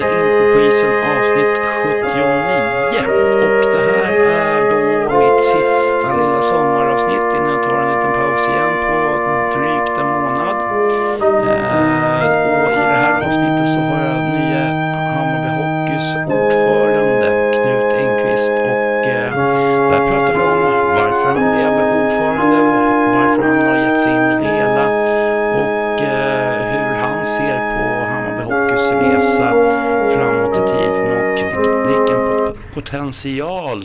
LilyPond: <<
  \new Staff \with { instrumentName = "trumpet" } { \time 4/4 \tempo 4 = 59 dis''2 f''4 dis''4~ | dis''4 f''4 d''2~ | d''2. dis''4 | f''4 g''2. |
gis''2. f''4~ | f''8. fis''16 gis''2 g''4 | gis''1 | f''2 dis''2 | }
  \new Staff \with { instrumentName = "horn" } { \time 4/4 c''2 cis''2~ | cis''4 c''4 ais'2~ | ais'1~ | ais'1 |
c''2. gis'4~ | gis'2 ais'2 | c''1 | gis'4 ais'2 gis'4 | }
  \new Staff \with { instrumentName = "trombone" } { \time 4/4 gis'2. ais'4 | gis'4 f'2.~ | f'2. dis'4~ | dis'8 d'8 dis'2.~ |
dis'2. cis'4 | f'4 dis'4 f'4 dis'4~ | dis'1 | cis'2. c'4 | }
  \new Staff \with { instrumentName = "tuba" } { \time 4/4 gis2 cis'4 g4 | gis4 a4 ais2~ | ais2~ ais8 gis8 g8 dis8 | ais4 dis2. |
gis2. cis4 | cis'4 c'4 d'4 dis'4 | gis1 | cis'8 c'8 ais8 gis8 fis4 gis4 | }
>>